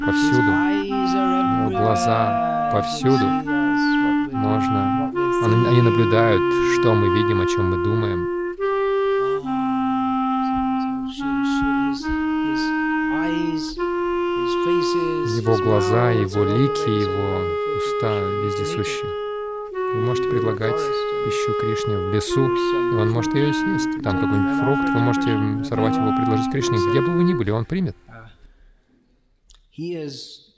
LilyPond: \new Staff \with { instrumentName = "clarinet" } { \time 4/4 \tempo 4 = 70 d'4 c'4 ais4. c'8 | d'4 c'4 f'2~ | f'2 g'4 c'4~ | c'4 cis'4 dis'2 |
f'2 fis'4 gis'4~ | gis'2. fis'4 | gis'2 f'4 dis'4 | cis'2 c'4 f'4 | }